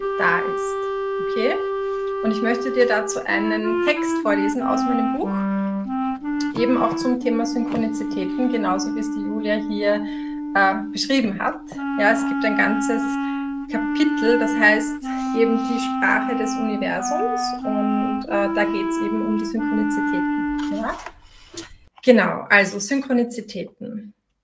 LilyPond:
\new Staff \with { instrumentName = "clarinet" } { \time 4/4 \tempo 4 = 92 g'1~ | g'4 e'8 f'8 e'8 d'8 c'4 | g4 c'8 d'8 e'4 d'4~ | d'1~ |
d'2 cis'2~ | cis'4 d'2 c'4~ | c'2 b4 c'4 | e'2 d'2 | }